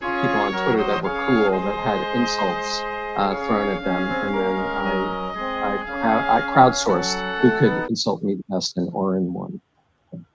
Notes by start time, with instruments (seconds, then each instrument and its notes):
0.00 bassoon C#4, saxophone F4, oboe G#4 C#5
0.50 bassoon F#3, saxophone F#4, oboe A#4
0.77 oboe C5 D#5
1.02 bassoon C#3, saxophone G#4, oboe C#5 F5
1.51 bassoon G#3, oboe C5 D#5
3.29 bassoon C#3, oboe C#5 F5
3.81 bassoon C#4, saxophone C#4, oboe G#4
4.08 bassoon C4
4.32 bassoon A#3, oboe A#4
4.54 bassoon G#3
4.83 bassoon F#3, oboe D#5
5.34 bassoon G#3, saxophone C4, oboe G#4
5.84 bassoon C#3, saxophone C#4, oboe F5
6.85 bassoon F#3, oboe A4 F#5
7.37 bassoon A3
7.63 bassoon B3, saxophone D#4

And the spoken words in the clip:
people on Twitter that were cool that had insults uh, thrown at them, and then I I, crowd, I crowdsourced who could insult me the best, and Orin won.